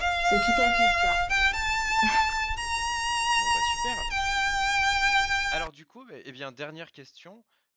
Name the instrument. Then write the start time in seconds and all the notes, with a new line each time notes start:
violin
0.00 F5
1.29 G5
1.53 A5
2.56 A#5
4.10 G5